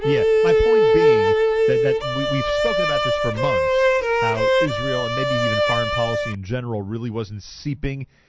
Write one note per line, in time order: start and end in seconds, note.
0.00 2.00 A4
2.00 3.34 D5
3.36 4.01 C5
4.01 4.35 A#4
4.35 4.67 C5
4.67 6.33 D5